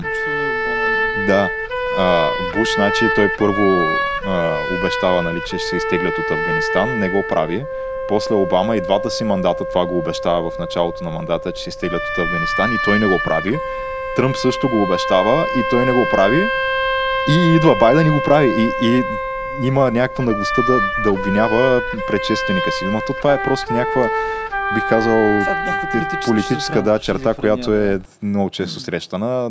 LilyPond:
\new Staff \with { instrumentName = "oboe" } { \time 4/4 \tempo 4 = 71 a'2 b'4 a'4 | cis''4 b'4. a'4.~ | a'4 c''2.~ | c''2 d''2 |
c''1~ | c''1 | d''4 b'4 c''4. g'8 | a'4 g'2. | }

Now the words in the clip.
Включително и Обона, да. Да. Буш, значи, той първо а, обещава, нали, че ще се изтеглят от Афганистан, не го прави. После Обама и двата си мандата това го обещава в началото на мандата, че се изтеглят от Афганистан и той не го прави. Тръмп също го обещава и той не го прави. И идва Байден и го прави. И, и има някаква наглостта да, да обвинява предшественика си. Но то това е просто някаква бих казал, е политическа да, черта, която е много често срещана.